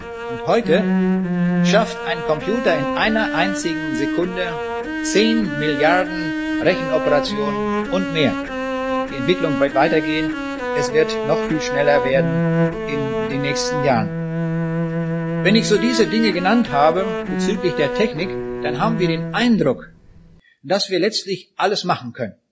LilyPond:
\new Staff \with { instrumentName = "cello" } { \time 4/4 \tempo 4 = 99 ais4 fis4 f4 ais4 | c'4 d'4 dis'4 ais4 | dis'4 d'4 dis'4 c'4 | gis4 cis'4 c'4 cis'4 |
dis'4 cis'8 b8 a4 b4 | e4 a4 b4 e4~ | e2 e'8 dis'8 cis'8 b8 | a8 fis8 b4 b,4 e4 | }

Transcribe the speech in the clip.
Und heute schafft ein Computer in einer einzigen Sekunde zehn Milliarden Rechenoperationen und mehr. Die Entwicklung wird weitergehen. Es wird noch viel schneller werden in den nächsten Jahren. Wenn ich so diese Dinge genannt habe bezüglich der Technik, dann haben wir den Eindruck, dass wir letztlich alles machen können.